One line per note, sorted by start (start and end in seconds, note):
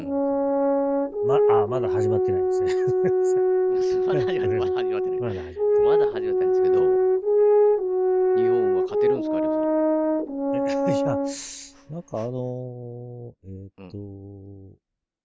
0.00 1.11 C#4
1.12 1.67 G#4
1.67 5.56 F#4
5.56 6.11 G#4
6.13 7.22 F#4
7.22 7.78 G#4
7.78 8.89 F#4
8.90 9.15 G#4
9.15 10.26 D#4
10.26 11.37 C#4